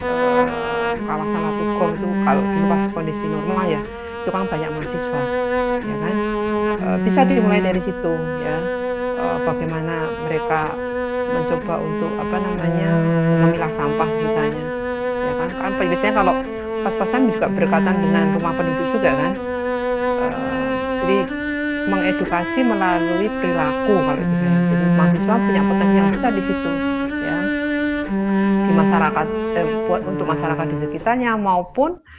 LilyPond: \new Staff \with { instrumentName = "cello" } { \time 4/4 \tempo 4 = 62 b8 ais8 gis4 g4 gis4 | ais4 b4 gis4 fis4 | b2 ais4 b4 | gis4 e4 a4 b4 |
c'4 a4 g4 c'4 | b4 c'4 d'4 e'4 | c'4 f4 g4 cis'4 | d'4 g4 a4 d4 | }